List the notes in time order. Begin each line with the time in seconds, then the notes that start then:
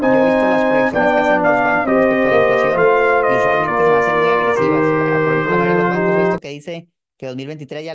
0.00 C4 D#4 C5 G#5
0.92 B3 D4 D5 G5
1.43 F5
1.83 C4 G4 C5 D#5
2.30 A#3
2.73 A3 F4 F5
3.22 D#5
3.66 A#3 A#4 D5
4.56 D#3 G4 C5
5.46 F3 F4 A4
5.92 D#4 G4